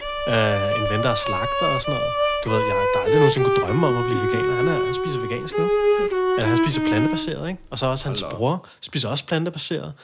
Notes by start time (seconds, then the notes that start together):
0.00 D5
1.22 C#5
1.83 D5
2.47 B4
3.04 A4
3.37 G4
3.67 F#4
5.52 G#4
6.11 F#4
6.43 E4
6.72 D#4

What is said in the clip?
Uh, en ven, der er slagter og sådan noget. Du ved, jeg der aldrig nogensinde kunne drømme om at blive veganer. Han, er, han spiser vegansk nu. Fedt. Eller han spiser plantebaseret, ikke? Og så også hans op. bror spiser også plantebaseret.